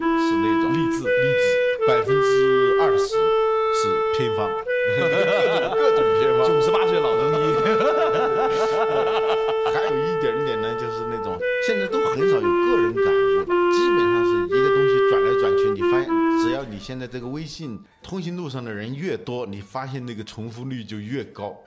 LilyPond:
\new Staff \with { instrumentName = "clarinet" } { \time 4/4 \tempo 4 = 116 e'2 b'4. a'8 | g'2 a'2~ | a'4 b'2 a'4~ | a'1~ |
a'1~ | a'2 b'4 a'8 g'8 | f'4 g'4 f'2 | g'2~ g'8 f'8 e'4 | }